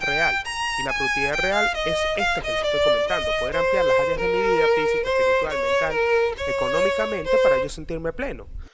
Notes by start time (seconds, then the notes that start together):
0.00 G5
0.44 A#5
0.88 G#5
1.32 G5
1.52 F5
1.74 D#5
2.18 F5
2.43 D#5
2.63 D5
3.07 D#5
3.51 C5
4.16 A#4
5.03 C5
5.50 C#5
5.89 A#4
6.37 C#5
7.24 C5